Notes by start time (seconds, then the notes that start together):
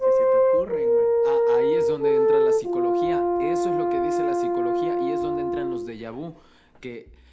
0.00 C5
0.69 A#4
1.99 A4
2.64 F4